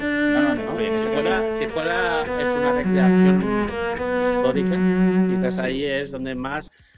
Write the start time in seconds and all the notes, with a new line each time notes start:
0.00 D4
0.56 A3
1.69 A#3
2.26 B3
2.84 F#3
3.41 G#3
3.68 A#3
3.97 B3
4.54 F#3